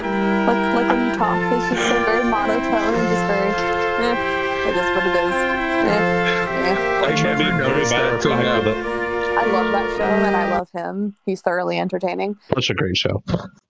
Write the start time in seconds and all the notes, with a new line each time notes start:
0.00 G3 E4 A#4 G5
1.17 F3 F4 A4 A5
1.75 A#3 D5 G5
2.32 C4 E4 C5
2.94 F3 A4 F5
3.54 F4
4.10 E4 G4 G5
4.71 F4 A5
5.25 C4 G5
5.57 E4
5.88 F3 A4 F5
6.46 C4 G4 E5
6.74 A#3
7.05 A3 F4 F5
7.61 A#3 A#4 D5
8.24 A3 C5
8.81 A#3 A#4 D5
9.42 A3
9.96 G3 D#5
10.03 G4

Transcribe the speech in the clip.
like like when you talk it's just so very monotone and just very eh it is what it is eh yeah I'll I never noticed that till now. with it. i love that show and i love him he's thoroughly entertaining Such a great show.